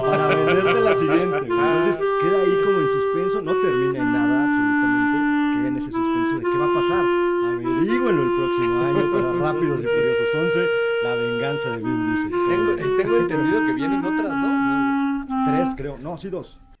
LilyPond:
\new Staff \with { instrumentName = "clarinet" } { \time 4/4 \tempo 4 = 122 g'2. f'4 | g'2. fis'4 | d'1 | e'4 f'2~ f'8 e'8 |
f'1 | ais'1 | dis'4 f'4 fis'8 f'8 dis'4 | cis'8 dis'8 cis'2 c'4 | }